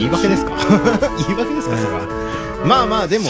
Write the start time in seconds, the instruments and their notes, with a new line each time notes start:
0.00 bassoon A3, clarinet C#4, viola E4, flute A4
0.48 bassoon D3, clarinet D4, viola F#4
0.74 viola G#4, flute B4
1.00 bassoon A2, clarinet E4, viola A4, flute C#5
1.53 bassoon E3, flute B4
1.78 viola G#4
2.05 bassoon A3, viola A4, flute C#5
2.32 bassoon G#3
2.54 bassoon F#3, clarinet F#4, flute D#5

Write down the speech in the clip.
言い訳ですか？言い訳ですかええ。それは、まあまあでも。